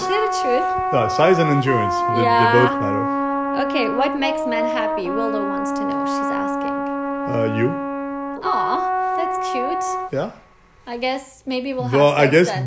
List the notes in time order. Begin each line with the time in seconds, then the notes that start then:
0.00 F#4
1.66 F4
2.50 C#4
4.19 D#4
5.03 C#4
8.43 F#4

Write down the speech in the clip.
on, say the truth. Uh, size and endurance. They, Yeah. they both matter. Okay, what makes men happy? Willow wants to know. She's asking. Uh, you? Aw, that's cute. Yeah. I guess maybe we'll have Well, I guess then.